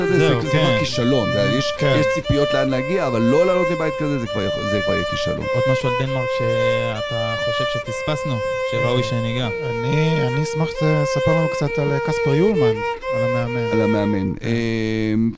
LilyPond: \new Staff \with { instrumentName = "violin" } { \time 4/4 \tempo 4 = 134 g'4 c''4 d''2 | c''4 d''4 c''2~ | c''4. d''2~ d''8 | c''4 b'8 c''2 d''8~ |
d''4. c''2~ c''8~ | c''4 ais'2. | c''2 ais'2 | a'8 ais'8 c''4 ais'2 | }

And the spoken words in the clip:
הזה, זהו, זה, זה כן. כבר כישלון. יודע, יש, כן. יש ציפיות לאן להגיע, אבל לא לעלות מבית כזה, זה כבר, זה כבר יהיה כישלון. עוד משהו על דנמרק שאתה חושב שפספסנו, שראוי אה, שניגע. אני אני אשמח שתספר לנו קצת על אה, קספר יולמנד, על המאמן. על המאמן. אמ,